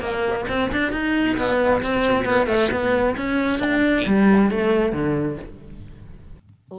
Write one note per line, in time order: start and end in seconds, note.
0.00 0.45 A#3
0.48 0.71 C4
0.71 0.91 D4
0.91 1.36 D#4
1.37 1.81 B3
1.82 2.25 C4
2.25 2.46 B3
2.46 2.69 A3
2.70 3.15 B3
3.16 3.59 C#4
3.59 4.04 D4
4.06 4.50 G3
4.50 4.92 A3
4.92 5.37 D3